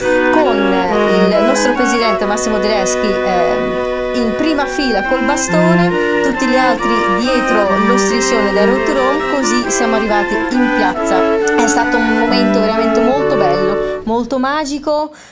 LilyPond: <<
  \new Staff \with { instrumentName = "clarinet" } { \time 4/4 \tempo 4 = 137 b'4 cis''4 dis''4 e''8 gis''8 | fis''8 e''8 dis''2.~ | dis''2~ dis''8 g''4.~ | g''8 a''4 ais''4 a''4 ais''8~ |
ais''8 g''4 ais''2~ ais''8~ | ais''2 g''4 a''4 | g''4 e''4 fis''2 | e''2 d''2 | }
  \new Staff \with { instrumentName = "viola" } { \time 4/4 fis'2 ais'4 b'4 | cis''4 b'2.~ | b'2.~ b'8 c''8~ | c''4. ais'4 c''4 d''8~ |
d''8 dis''4 d''4 c''4 ais'8 | c''8 d''8 e''8 d''8 c''2 | b'4 a'2 b'4~ | b'4 a'2. | }
  \new Staff \with { instrumentName = "clarinet" } { \time 4/4 dis'4 cis'4 fis'4 e'8 dis'8 | cis'8 fis'2.~ fis'8~ | fis'2.~ fis'8 e'8~ | e'8 f'2 dis'4 f'8~ |
f'8 dis'8 f'8 g'2~ g'8~ | g'4. f'8 g'4 f'8 e'8 | d'4 e'4 d'2~ | d'4 cis'4 fis'2 | }
  \new Staff \with { instrumentName = "cello" } { \time 4/4 b4 ais4 gis8 fis8 gis4 | ais4 b2.~ | b2.~ b8 c'8~ | c'8 f4 d'4 c'4 ais8~ |
ais8 c'4 g4 c'4 g8 | a8 ais8 c'8 d'8 e'8 c'8 f'8 a16 f'16 | b4 cis'4 d'8 cis'8 b8 a8 | g4 a4 d2 | }
>>